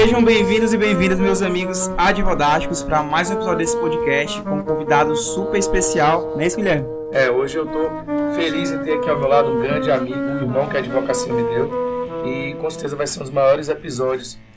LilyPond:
\new Staff \with { instrumentName = "bassoon" } { \time 4/4 \tempo 4 = 149 ais2 c'4 ais8 gis8 | fis4 gis4 cis2 | a4 ais4. gis8 g8 dis8 | ais4 dis2.~ |
dis2. dis'4 | d'4 cis'4 b4 ais4 | c'4 cis'4 gis4 cis'8 b8 | ais4 b4 e2 | }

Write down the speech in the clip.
Sejam bem-vindos e bem-vindas, meus amigos advodásticos, para mais um episódio desse podcast com um convidado super especial. Não é isso, Guilherme? É, hoje eu tô feliz em ter aqui ao meu lado um grande amigo, um irmão que a advocacia me deu. E com certeza vai ser um dos maiores episódios